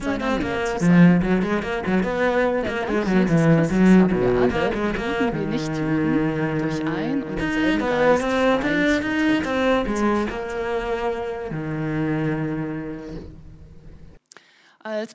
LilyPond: \new Staff \with { instrumentName = "cello" } { \time 4/4 \tempo 4 = 146 cis'8 c'8 ais4 f4 fis8 gis8 | ais8 fis8 b4. ais8 gis8 fis8 | e4 fis4 b,4 ais8 gis8 | ais4 dis2.~ |
dis2 dis'4 b4 | c'4 d'4 dis'4 c'4 | gis4 ais2. | dis1 | }